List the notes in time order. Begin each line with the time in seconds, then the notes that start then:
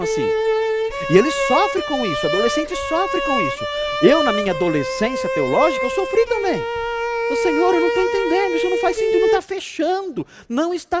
0.01 A4
0.90 C#5
1.76 D5
2.70 C#5
3.56 D5
4.49 C5
6.26 A#4
8.95 A4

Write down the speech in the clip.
assim. E ele sofre com isso, adolescente sofre com isso. Eu, na minha adolescência teológica, eu sofri também. O Senhor, eu não estou entendendo, isso não faz sentido, não está fechando, não está